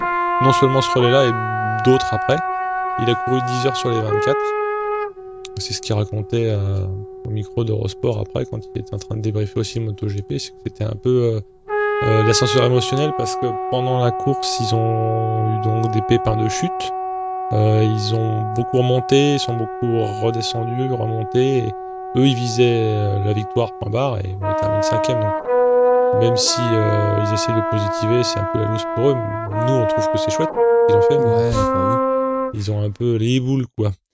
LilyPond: \new Staff \with { instrumentName = "trombone" } { \time 4/4 \tempo 4 = 59 f'4 fis'2. | gis'4 fis'2.~ | fis'2.~ fis'8 gis'8~ | gis'8 fis'2.~ fis'8~ |
fis'1~ | fis'1 | dis'4 b4 e'2~ | e'4 dis'4 ais4 c'4 | }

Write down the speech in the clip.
non seulement ce relais-là et d'autres après. Il a couru 10 heures sur les 24. C'est ce qu'il racontait au micro d'Eurosport après, quand il était en train de débriefer aussi MotoGP, c'est que c'était un peu euh, euh, l'ascenseur émotionnel parce que pendant la course, ils ont eu donc des pépins de chute. Euh, ils ont beaucoup remonté, ils sont beaucoup redescendus, remontés. Et eux, ils visaient euh, la victoire, point barre, et bon, ils terminent cinquième. Donc, même si euh, ils essayent de positiver, c'est un peu la loose pour eux. Nous, on trouve que c'est chouette ce qu'ils ont fait. Ouais, bah oui. ils ont un peu les boules, quoi.